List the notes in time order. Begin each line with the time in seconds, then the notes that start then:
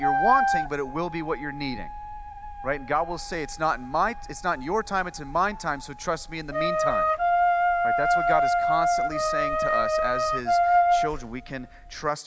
0.00 G5
0.64 G#5
6.51 D#5
7.18 F5
9.10 D#5
10.44 F5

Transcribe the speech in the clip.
you're wanting, but it will be what you're needing. Right? And God will say, It's not in my it's not in your time, it's in my time, so trust me in the meantime. Right? That's what God is constantly saying to us as His children. We can trust